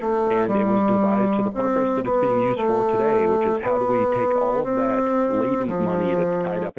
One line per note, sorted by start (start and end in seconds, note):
0.00 0.47 A3
0.47 1.50 G3
1.54 2.04 C4
2.04 2.56 B3
2.56 3.59 A3
3.62 4.63 B3
4.63 5.67 C4
5.67 6.70 F3